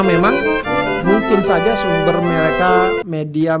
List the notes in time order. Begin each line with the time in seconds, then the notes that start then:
0.00 A3 F4 C5 F5
0.21 G3 B4 G5
0.40 A3 D#4 C5
0.63 B3 D4 D5 F5
0.85 G3 B4
1.02 C4 E4 G4 E5
1.20 F#4 A4
1.40 G3 G4 B4
1.46 D5
2.21 C4 C5 E5
2.45 B3
2.66 A3 F4 F5
2.96 B4